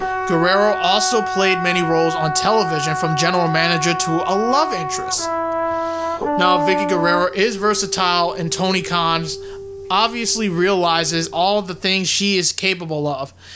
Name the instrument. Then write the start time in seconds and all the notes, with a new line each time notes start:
trombone
0.00 F#4
5.17 E4
6.23 D4
7.24 G4